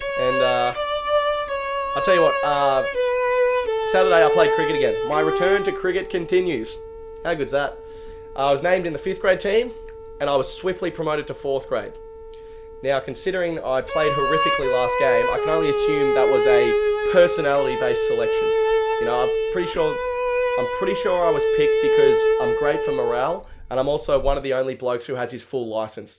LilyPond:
\new Staff \with { instrumentName = "violin" } { \time 4/4 \tempo 4 = 82 cis''4 d''4 cis''2 | b'4 a'2 g'4 | a'1~ | a'1~ |
a'2. cis''4 | b'4 gis'2. | a'2. b'4~ | b'4 a'2. | }